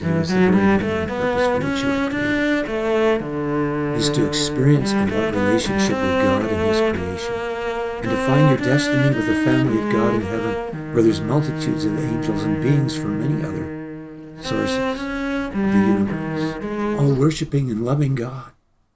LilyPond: \new Staff \with { instrumentName = "cello" } { \time 4/4 \tempo 4 = 112 e8 fis8 g8 a8 b4 cis'4 | d'4 a4 d2~ | d4 g8 a8 b8 g8 c'4 | a4 ais2 c'4 |
d'4 dis'4 gis4 ais4 | dis1~ | dis2. c'4 | cis'4 g4 dis4 gis4 | }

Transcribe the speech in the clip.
you as the very meaning and purpose for which you are created is to experience a love relationship with God and His creation, and to find your destiny with the family of God in heaven, where there's multitudes of angels and beings from many other sources of the universe, all worshiping and loving God